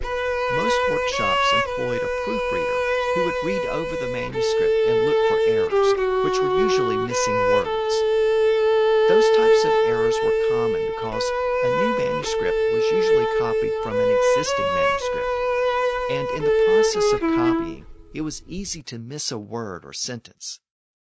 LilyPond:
\new Staff \with { instrumentName = "violin" } { \time 4/4 \tempo 4 = 108 b'2 cis''4 b'4~ | b'2.~ b'8. a'16~ | a'2~ a'16 g'8 fis'4~ fis'16~ | fis'8. b'4 a'2~ a'16~ |
a'1 | b'2 a'2~ | a'4 b'4 cis''4 b'4~ | b'4. a'4 gis'8 e'4 | }